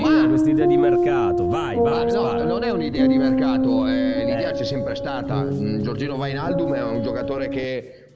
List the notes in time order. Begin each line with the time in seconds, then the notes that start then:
0.00 D#4
0.59 F4
1.73 A#3
2.97 C4
4.13 C#4
5.29 C#3
6.45 C#4